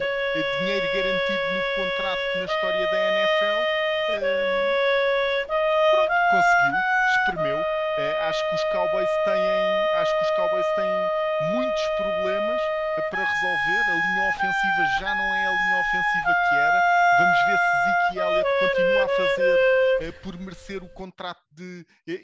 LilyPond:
\new Staff \with { instrumentName = "clarinet" } { \time 4/4 \tempo 4 = 96 cis''1 | dis''2~ dis''8. cis''4~ cis''16~ | cis''8. dis''4 f''4 fis''4 dis''16~ | dis''1~ |
dis''1~ | dis''4 gis''2 g''4 | gis''2 f''2~ | f''4 dis''8 cis''8 c''8 cis''8 c''4 | }